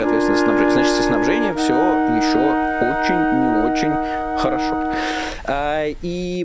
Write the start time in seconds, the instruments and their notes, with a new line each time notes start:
0.00 bassoon D4, clarinet F4, oboe A#4, flute G#5
1.52 clarinet D#4, bassoon D#4, flute F#5